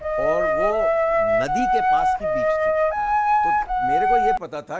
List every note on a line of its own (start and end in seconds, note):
0.00 0.71 D#5
0.71 1.44 E5
1.45 2.19 F#5
2.20 2.91 D#5
2.91 3.64 G#5
3.67 4.37 F#5